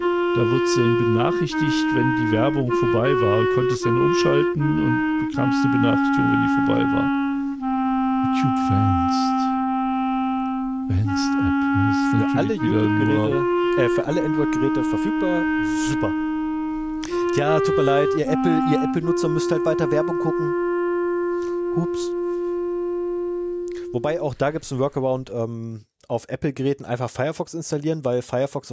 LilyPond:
\new Staff \with { instrumentName = "clarinet" } { \time 4/4 \tempo 4 = 79 f'2 dis'4. f'8 | fis'4 f'4 dis'4 cis'4~ | cis'2 c'2~ | c'2~ c'8 cis'4.~ |
cis'8 dis'4 f'4 dis'4.~ | dis'2~ dis'8 f'8 g'4 | c'4 f'2.~ | f'1 | }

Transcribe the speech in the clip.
Da wurdest du dann benachrichtigt, wenn die Werbung vorbei war. Konntest dann umschalten und bekamst eine Benachrichtigung, wenn die vorbei war. YouTube Vanced. Vanced App. Das ist Für alle YouTube-Geräte, äh, für alle Android-Geräte verfügbar. Super. Tja, tut mir leid, ihr Apple, ihr Apple-Nutzer müsst halt weiter Werbung gucken. Hups. Wobei auch da gibt es einen Workaround, ähm, auf Apple-Geräten einfach Firefox installieren, weil Firefox